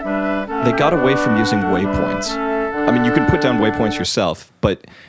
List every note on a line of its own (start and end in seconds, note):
0.00 0.48 G3
0.00 0.45 D4
0.00 0.47 B4
0.00 0.45 E5
0.45 0.92 A3
0.45 0.90 C#4
0.45 0.70 A4
0.45 0.58 F#5
0.58 0.91 E5
0.71 0.92 G4
0.91 1.59 B3
0.91 2.25 D4
0.91 1.81 F#4
0.91 1.35 D5
1.35 1.80 F#5
1.60 1.81 A3
1.81 2.24 G3
1.81 2.27 B4
1.81 2.71 E5
2.24 2.68 A3
2.24 2.70 C#4
2.24 4.06 A4
2.71 4.06 D3
2.71 4.05 D4
2.71 4.05 F#5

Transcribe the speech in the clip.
They got away from using waypoints. I mean, you can put down waypoints yourself, but